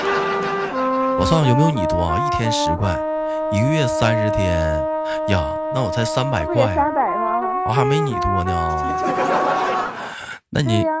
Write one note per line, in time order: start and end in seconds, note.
0.00 0.71 G4
0.71 1.41 C4
1.42 1.73 D4
1.73 2.07 D#4
2.07 2.42 F4
2.42 2.77 D4
2.80 7.04 D#4
7.06 7.41 F4
7.41 7.74 F#4
7.74 8.09 G#4
8.10 8.45 F4
8.45 9.86 F#4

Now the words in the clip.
我算有没有你多啊？一天十块，一个月三十天呀，那我才三百块，三百吗？我还没你多呢。那你